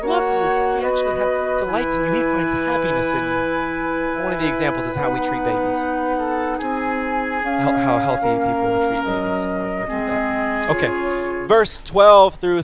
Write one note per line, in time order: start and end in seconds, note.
0.00 0.82 A#3
0.00 1.67 F#4
0.00 0.82 C#5
0.00 0.81 F#5
0.81 1.64 B3
0.81 6.16 B4
0.81 1.64 D#5
1.65 4.11 E3
1.65 4.96 E4
1.65 4.93 G#5
4.13 4.95 E4
4.93 6.59 B3
4.93 7.41 D#4
4.93 6.58 F#5
6.18 6.57 A4
6.57 7.42 C4
6.57 8.21 G#4
6.57 7.41 G#5
7.41 9.86 C#4
7.41 8.22 C#4
7.41 9.04 F5
8.21 9.04 A#3
8.21 9.86 A#4
9.04 9.87 F#3
9.04 10.68 D#5
9.86 10.72 G#3
9.86 10.67 C4
9.86 11.52 G#4
10.67 11.54 C#3
10.67 11.50 F4
10.67 11.52 C#5